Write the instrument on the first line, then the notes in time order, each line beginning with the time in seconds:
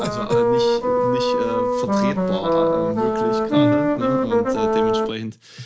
bassoon
0.00 G#3
0.28 A#3
0.80 B3
1.86 G3
2.15 F#3
2.40 E3
2.95 A3
3.48 D4
3.99 C4
4.30 A#3
4.44 C4
4.54 A3